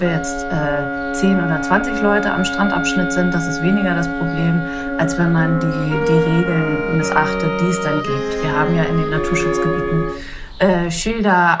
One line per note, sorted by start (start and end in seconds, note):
0.00 4.82 C#3
0.00 8.06 C#4
0.00 5.89 G#4
0.00 6.99 F5
4.84 5.34 C#4
5.34 5.87 C4
5.88 6.42 A#3
5.88 8.03 A#4
6.44 6.97 G#3
6.99 8.04 F#3
6.99 9.11 D#5
8.04 9.11 G#3
8.04 9.11 C4
8.04 10.18 G#4
9.11 10.21 C#3
9.11 10.18 F4
9.11 10.19 C#5